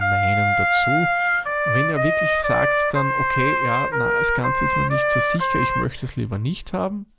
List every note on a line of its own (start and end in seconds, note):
0.00 1.44 F5
1.44 1.94 D5
1.95 2.43 D#5
2.43 2.92 D5
2.94 3.92 C5
3.92 4.41 A#4
4.43 4.89 C5
4.89 5.39 D5
5.39 5.88 C5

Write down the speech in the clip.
Meinung dazu. Wenn ihr wirklich sagt dann, okay, ja, na, das Ganze ist mir nicht so sicher, ich möchte es lieber nicht haben.